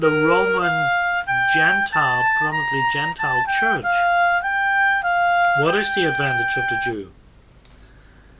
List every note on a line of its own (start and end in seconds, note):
0.01 0.61 A#4
0.61 1.25 F5
1.25 1.89 G5
1.91 2.51 A5
2.51 3.14 A#5
3.18 3.46 A5
3.46 3.78 G5
3.82 4.42 F5
4.42 5.02 G5
5.02 5.66 F5
5.67 6.93 G5